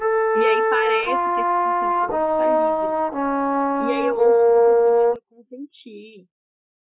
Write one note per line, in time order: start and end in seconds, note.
0.00 1.03 A4
1.05 2.08 F4
2.11 3.12 D#4
3.12 4.14 C#4
4.14 5.16 A#3